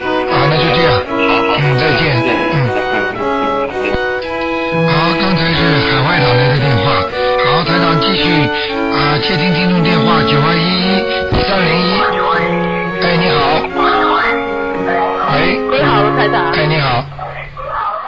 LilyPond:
<<
  \new Staff \with { instrumentName = "oboe" } { \time 4/4 \tempo 4 = 114 b'8 cis''8 dis''4 e''4 fis''4 | gis''4 fis''4 e''4 fis''4 | gis''2~ gis''8 fis''4 g''8~ | g''8 fis''8 e''8 d''4 e''4 fis''8~ |
fis''8 g''4 fis''4 e''4.~ | e''8 fis''4 dis''2 cis''8~ | cis''4. dis''8 f''2 | dis''2 cis''2 | }
  \new Staff \with { instrumentName = "horn" } { \time 4/4 fis'4 b'4 ais'4 b'4~ | b'2 cis''4 b'4~ | b'2~ b'8 a'4 b'8~ | b'8 cis''4 b'4 a'4.~ |
a'1~ | a'8 cis''4 b'2~ b'8~ | b'8 ais'4. gis'4 ais'4~ | ais'4 gis'2. | }
  \new Staff \with { instrumentName = "saxophone" } { \time 4/4 dis'8 e'8 fis'4 e'4 fis'4 | e'4 fis'4 gis'4 fis'4 | e'2.~ e'8 d'8~ | d'8 cis'4 fis'4 e'4 d'8~ |
d'8 e'4 d'4 cis'4.~ | cis'8 fis'2 gis'4.~ | gis'8 fis'4. f'8 dis'8 cis'4~ | cis'4 c'4 f'2 | }
  \new Staff \with { instrumentName = "double bass" } { \time 4/4 b2 cis'4 dis'4 | e'4 dis'4 cis'4 dis'4 | e'4 e8 e'4 cis'4 b8~ | b8 ais4 b4 cis'4 d'8~ |
d'8 cis'4 d'4 a4.~ | a8 ais4 b8 ais8 gis8 fis8 f8~ | f8 fis8 ais8 c'8 cis'8 c'8 ais8 gis8 | fis4 gis4 cis2 | }
>>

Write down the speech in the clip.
啊，那就这样。好好，嗯，再见。嗯嗯。嗯嗯嗯，好。再见好，刚才是海外打来的电话。好，台长继续啊、接听听众电话九二一一三零一。哎，你好。喂，你好，卢台长。哎，你好。